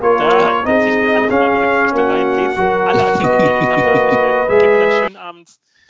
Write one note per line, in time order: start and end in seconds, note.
0.00 0.64 A#3
0.00 0.64 F4
0.00 0.65 A#4
0.00 0.65 C#5
0.64 1.29 C4
0.64 1.28 D#4
0.64 1.94 G#4
0.64 1.29 D#5
1.30 2.56 C#4
1.30 1.92 C#4
1.30 1.93 F5
1.92 2.56 A#3
1.92 2.58 F#4
1.92 3.23 F#5
2.56 3.20 F#3
2.56 4.47 F#4
2.56 3.21 A#4
3.21 3.83 B3
3.21 5.08 B4
3.21 4.49 D#5
3.83 4.47 A#3
4.49 5.08 G#3
4.49 5.08 G#4
4.49 5.08 E5